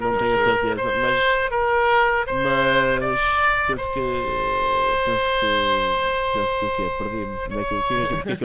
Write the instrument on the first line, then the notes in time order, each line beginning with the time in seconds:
oboe
0.00 A#4
0.77 C5
1.50 A#4
2.26 C5
3.00 D5
3.76 C5
7.49 C#5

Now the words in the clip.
Não tenho a eu. certeza, mas mas penso que penso que penso que o que é perdi-me, não é que, o que, o que é que